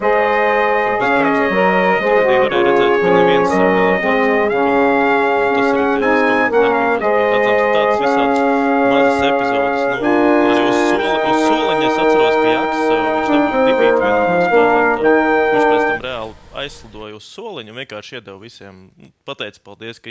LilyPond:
<<
  \new Staff \with { instrumentName = "trumpet" } { \time 4/4 \tempo 4 = 120 dis''2 f''8 dis''4.~ | dis''4 cis''2 dis''4~ | dis''4 f''2~ f''8 fis''8 | gis''4 fis''8 f''8 dis''2 |
f''1 | gis''2 g''2~ | g''1 | f''2 g''2 | }
  \new Staff \with { instrumentName = "horn" } { \time 4/4 c''2 cis''2 | c''4 gis'2 ais'4 | gis'1~ | gis'4 ais'4 c''2 |
cis''1 | ais'1~ | ais'2. c''4~ | c''4 ais'2. | }
  \new Staff \with { instrumentName = "saxophone" } { \time 4/4 gis'2. ais'4 | gis'8 fis'8 f'4 cis'2 | c'4 cis'2. | dis'4 cis'4 gis'2~ |
gis'1 | f'2 dis'2~ | dis'1~ | dis'4 d'4 dis'4 d'4 | }
  \new Staff \with { instrumentName = "bassoon" } { \time 4/4 gis2 cis'4 fis4 | gis4 cis4 f4 fis4 | gis4 cis2 cis'4 | c'4 ais4 gis2 |
cis'1 | d'2 dis'2 | dis2 dis'8 d'8 c'8 ais8 | gis8 f8 ais4 dis2 | }
>>